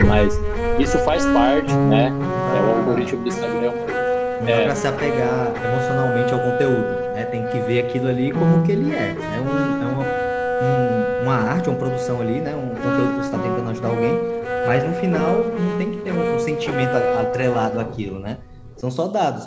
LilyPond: \new Staff \with { instrumentName = "double bass" } { \time 4/4 \tempo 4 = 108 gis4 ais8 b8 cis'4 cis4 | fis2 ais4 b4 | ais8 gis8 ais4 b2~ | b2. e4 |
e'8 dis'8 cis'4 b2~ | b2. cis'4 | fis4 ais4 b4~ b16 ais8. | gis4 ais4 b2 | }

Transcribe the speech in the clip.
mas isso faz parte, né? é pra... o algoritmo do Instagram. Não dá é. para se apegar emocionalmente ao conteúdo, né? Tem que ver aquilo ali como que ele é. É, um, é uma um, uma arte, uma produção ali, né? Um conteúdo que você está tentando ajudar alguém, mas no final não tem que ter um, um, sentimento atrelado àquilo, né? São só dados.